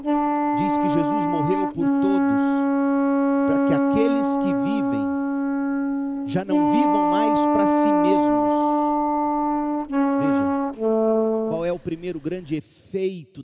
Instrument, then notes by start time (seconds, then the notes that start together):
saxophone
0.00 D4
1.71 C#4
6.43 D4
9.86 C#4
10.73 A3